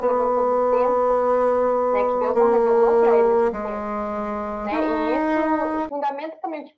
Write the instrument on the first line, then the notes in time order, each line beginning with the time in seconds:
bassoon
0.00 B3
2.34 A#3
3.52 G#3
4.71 D#4